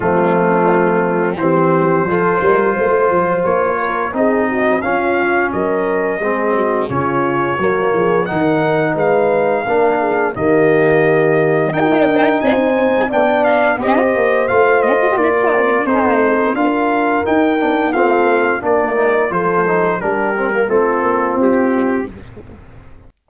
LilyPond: <<
  \new Staff \with { instrumentName = "trumpet" } { \time 4/4 \tempo 4 = 87 f'2 c''2~ | c''4 cis''4 dis''4 f''4 | dis''2 cis''2 | fis''4 f''2 dis''4~ |
dis''4 g''4 gis''4 g''8 f''8 | dis''4 f''8 dis''8 d''4 c''4 | f''4 g''4 f''4 d''4 | c''4 ais'4 a'4 g'4 | }
  \new Staff \with { instrumentName = "horn" } { \time 4/4 c'2 g'4 a'8 ais'8 | c''4. ais'8 gis'8 fis'8 f'4 | ais'4 gis'8 fis'8 f'4 fis'8 gis'8 | ais'4 b'4 ais'8 gis'8 g'4~ |
g'4 ais'4 c''4 d''4 | c''2 ais'4 a'4 | ais'2 a'4 ais'4 | a'4 g'4 f'2 | }
  \new Staff \with { instrumentName = "trombone" } { \time 4/4 a2 c'4 f'4~ | f'2 dis'4 cis'4~ | cis'4 c'4 cis'4 ais4 | dis'2 d'4 ais4~ |
ais4 dis'2 d'4 | g'4 f'2 dis'4 | f'4 dis'8 d'8 c'4 d'8 dis'8 | f'8 dis'8 d'8 c'16 ais16 c'2 | }
  \new Staff \with { instrumentName = "tuba" } { \time 4/4 f2 e4 f8 g8 | a8 f8 ais4 c'4 cis'4 | fis4 gis4 cis4 fis8 f8 | dis4 gis4 ais4 dis4~ |
dis4 dis'8 d'8 c'4 b4 | c'8 ais8 a4 ais4 c'4 | d'4 dis'4 f'4 ais4 | f4 g4 a8 ais8 c'4 | }
>>